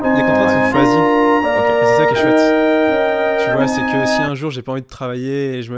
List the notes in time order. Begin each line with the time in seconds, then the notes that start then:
0.00 C4 D#4 C5 G#5
0.71 D4 F4 A#4 A#5
1.42 A#3 A#4 D5
2.14 D#4 D#5 G5
2.88 C#4
3.56 C4 D#4 G#5